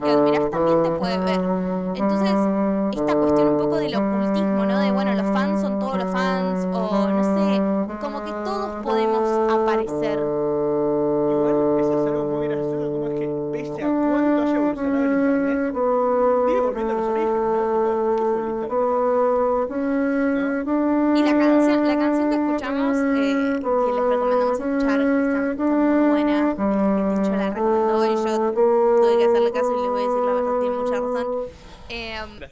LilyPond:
\new Staff \with { instrumentName = "bassoon" } { \time 4/4 \tempo 4 = 61 d8 e8 fis4 g4 d4 | g2 fis4 g4 | gis4 a4 d2~ | d2 d'4 cis'4 |
b4 a2 b4 | cis'4 d'2 cis'4 | b4 cis'4 d'4 g4 | a4 ais4 b2 | }